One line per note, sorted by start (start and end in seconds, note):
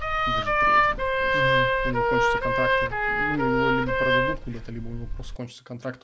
0.00 0.45 D#5
0.45 0.94 D5
0.98 1.93 C5
1.93 2.41 A#4
2.41 2.89 C5
2.90 3.38 G#4
3.38 3.86 A#4
3.86 4.35 C5